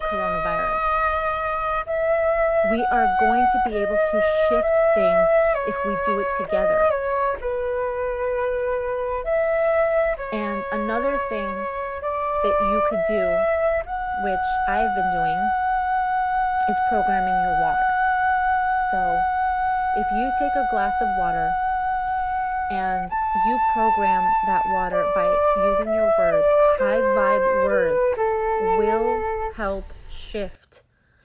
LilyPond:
\new Staff \with { instrumentName = "flute" } { \time 4/4 \tempo 4 = 65 dis''2 e''4 fis''4 | dis''4 e''4 cis''4 dis''8 cis''8 | b'2 e''4 cis''4~ | cis''4 d''4 e''4 fis''4~ |
fis''1~ | fis''1~ | fis''4 a''2 d''4 | e''8 d''8 c''4 b'8 a'4. | }